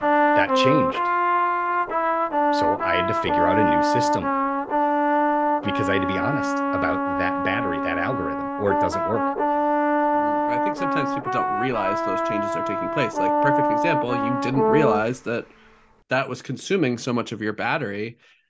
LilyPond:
\new Staff \with { instrumentName = "trombone" } { \time 4/4 \tempo 4 = 128 d'4 c'4 f'2 | e'4 d'4 e'4 d'4~ | d'4 cis'4 d'2 | cis'1~ |
cis'2~ cis'8 d'8 e'8 cis'8 | d'2. cis'4 | fis'4 e'2. | d'2 cis'4 a4 | }